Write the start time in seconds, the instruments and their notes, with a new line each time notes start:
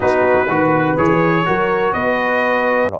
0.00 tuba B3, trombone D#4, horn F#4, trumpet B4
0.47 tuba D#3, trombone F#4, horn B4
0.97 tuba E3, trombone G#4, trumpet C#5
1.45 tuba F#3, trombone F#4, horn A#4
1.93 tuba B3, horn B4, trumpet D#5